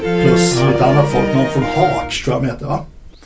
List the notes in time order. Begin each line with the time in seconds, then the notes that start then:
0.00 F3 F4 A4 F5
0.52 A#3 A#4 D5
0.83 G#3
1.07 G3 D#4 D#5
1.37 D#3
1.60 A#2 F5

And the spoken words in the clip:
Plus Ah. lite annat folk. Någon från Hearts tror jag de heter va?